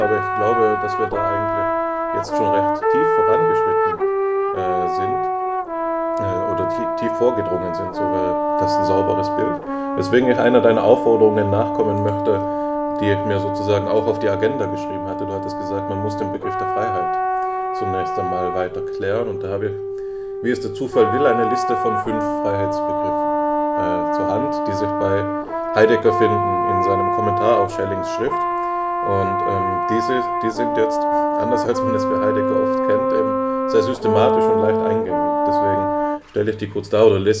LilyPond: \new Staff \with { instrumentName = "trombone" } { \time 4/4 \tempo 4 = 53 fis'4 e'4 d'8 a'4 g'8 | fis'4 e'2 d'4~ | d'8 cis'8 d'2.~ | d'2~ d'8 fis'4.~ |
fis'8 g'2 fis'4 d'8~ | d'2~ d'8 e'8 f'4~ | f'8 e'8 f'2 d'4 | c'2 a4 d'4 | }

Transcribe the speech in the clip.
aber ich glaube, dass wir da eigentlich jetzt schon recht tief vorangeschritten äh, sind äh, oder tief, tief vorgedrungen sind, so wäre das ein sauberes Bild. Weswegen ich einer deiner Aufforderungen nachkommen möchte, die ich mir sozusagen auch auf die Agenda geschrieben hatte. Du hattest gesagt, man muss den Begriff der Freiheit zunächst einmal weiter klären und da habe ich, wie es der Zufall will, eine Liste von fünf Freiheitsbegriffen äh, zur Hand, die sich bei Heidegger finden in seinem Kommentar auf Schellings Schrift. Und ähm, diese, die sind jetzt, anders als man es für Heidegger oft kennt, eben sehr systematisch und leicht eingängig. Deswegen stelle ich die kurz dar oder lese